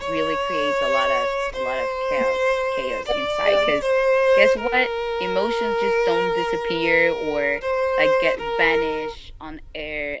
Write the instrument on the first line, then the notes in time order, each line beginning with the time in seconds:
violin
0.00 C#5
1.53 C5
3.06 D5
3.81 C5
4.56 A#4
7.61 C5
8.38 A#4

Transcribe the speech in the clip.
really creates a lot of a lot of chaos chaos inside because guess what? Emotions just don't disappear or like get vanished on air